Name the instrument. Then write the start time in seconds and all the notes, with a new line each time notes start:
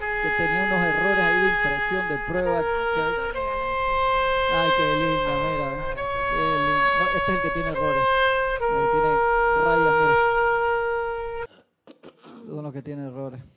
oboe
0.00 G#4
2.45 A#4
3.34 C5
5.96 C#5
7.73 C5
8.60 A#4